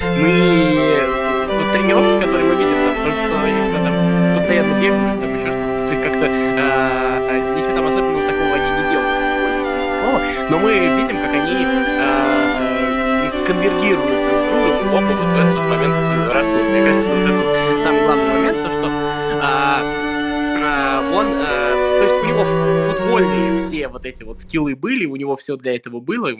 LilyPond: <<
  \new Staff \with { instrumentName = "violin" } { \time 4/4 \tempo 4 = 81 f''4 e''4 d''4 e''4~ | e''4 d''2 e''4~ | e''2. g''4~ | g''4 f''4 e''4 g''4~ |
g''8 f''8 e''4 d''2~ | d''4 e''4 cis''4 d''4 | e''4 fis''2.~ | fis''4 d''4 cis''2 | }
  \new Staff \with { instrumentName = "violin" } { \time 4/4 c''2 b'8 a'8 g'4 | a'2 g'2~ | g'1~ | g'1~ |
g'2 fis'4 g'8 a'8 | b'2 a'2~ | a'1 | cis''4 b'2 ais'4 | }
  \new Staff \with { instrumentName = "viola" } { \time 4/4 a'4 g'4. f'8 e'8 d'8 | c'2 b4 c'4~ | c'2. d'4~ | d'2 c'4 d'8 c'8 |
d'4 c'4 d'2 | g'2 e'4 d'4~ | d'8 cis'8 d'2. | cis'4 fis'4 g'4 fis'8 e'8 | }
  \new Staff \with { instrumentName = "cello" } { \time 4/4 f4 c'4 g4 c'8 b8 | a8 g8 f4 g4 c4~ | c2 c'4 b4~ | b2 c'4 b4~ |
b4 c'2 b4 | g8 f8 e4 a8 g8 fis8 d8 | a4 d2 d'4 | ais4 b4 e4 fis4 | }
>>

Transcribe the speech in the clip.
Мы, вот тренировки, которые мы видим, там только то, что там постоянно бегают, там еще что-то. То есть как-то э, ничего там особенного такого они не делают в футбольном смысле слова, но мы видим, как они э, конвергируют друг с другом, и оба вот в этот вот момент растут. Мне кажется, вот это вот самый главный момент, то, что э, он, то есть у него футбольные все вот эти вот скиллы были, у него все для этого было, и у